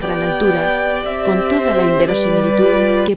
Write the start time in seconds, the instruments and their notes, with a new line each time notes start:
0.00 cello B3, viola G4, violin D5 G5
1.05 cello C4, violin E5
1.56 violin C5
2.07 cello G3, violin B4 D5
2.60 viola F4